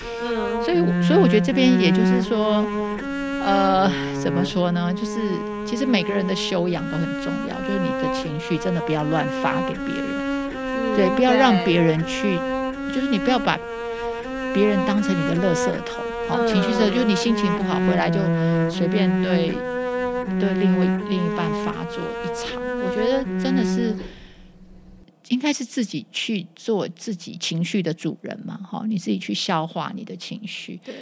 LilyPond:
\new Staff \with { instrumentName = "cello" } { \time 4/4 \tempo 4 = 80 ais4 f4 fis4 gis4 | cis'4 cis4 gis2~ | gis4 cis'4 c'4 ais4 | c'4 cis'4 c'4 ais4 |
c'4 cis'4 ais4 c'4 | cis'8 b8 ais4 b8 ais8 gis8 fis8 | e4 fis4 b4 fis4 | gis4 ais4 b4 fis4 | }